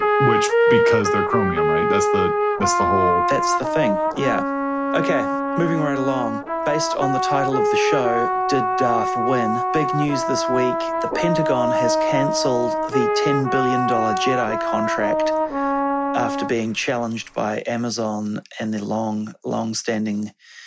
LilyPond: \new Staff \with { instrumentName = "trombone" } { \time 4/4 \tempo 4 = 116 gis'4 ais'4 gis'8 g'8 gis'4~ | gis'4 f'2 dis'4 | cis'1~ | cis'8 e'4 fis'4 gis'4 fis'8~ |
fis'2.~ fis'8 e'8~ | e'4. dis'2~ dis'8~ | dis'4 gis'4 fis'2 | e'4 dis'4 cis'2 | }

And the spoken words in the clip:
Which because they're Chromium, right? That's the that's the whole That's the thing. Yeah. Okay, moving right along. Based on the title of the show, Did Darth Win? Big news this week. The Pentagon has cancelled the $10 billion Jedi contract after being challenged by Amazon and the long, long standing